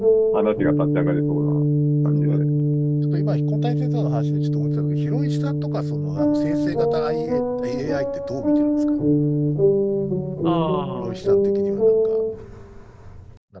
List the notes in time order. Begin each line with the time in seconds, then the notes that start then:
0.00 A3
0.57 D3
6.16 D4
6.74 A#3
7.27 B3
7.87 C#4
8.43 D4
8.99 D3
9.57 G3
10.09 F#3
10.40 E3
10.66 F#3
11.24 G3
11.77 A3